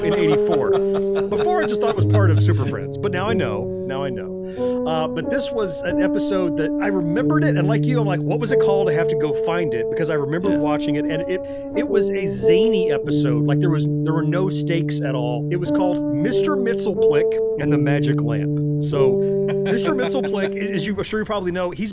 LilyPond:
\new Staff \with { instrumentName = "tuba" } { \time 4/4 \tempo 4 = 92 gis4 g4 gis4 gis,4 | cis4 fis2 b4 | cis'4 d'2 d4~ | d4 a2. |
d'4 cis'4 d'16 g8. a4 | d1 | d'4 g4 a4 d4~ | d4 g2. | }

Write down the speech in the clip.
in '84. Before I just thought it was part of Super Friends, but now I know. Now I know. Uh, but this was an episode that I remembered it, and like you, I'm like, what was it called? I have to go find it because I remembered Yeah. watching it, and it it was a zany episode. Like there was there were no stakes at all. It was called Mr. Mxyzptlk and the Magic Lamp. So Mr. Mxyzptlk, as you I'm sure you probably know, he's